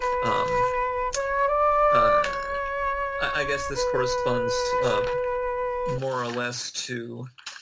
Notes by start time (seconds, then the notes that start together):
0.00 B4
1.14 C#5
1.48 D5
2.23 C#5
3.74 B4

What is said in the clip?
um, uh, I, guess this corresponds uh, more or less to